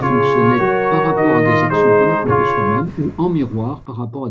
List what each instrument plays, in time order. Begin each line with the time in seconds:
0.00 tuba C#3, trombone F4, horn G#4, trumpet C#5
0.55 tuba F#3, trombone F#4, horn A#4
1.16 tuba D#3, trumpet D#5
1.44 trombone F4
1.69 tuba G#3, trombone D#4, horn G#4, trumpet C5
2.27 tuba C#3, trombone F4, trumpet C#5